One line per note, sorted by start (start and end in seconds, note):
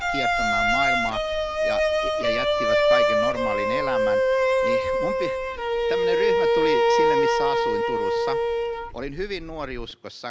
0.00 1.11 F5
1.12 2.23 D#5
2.23 3.34 D5
3.35 5.57 C5
5.57 8.90 A#4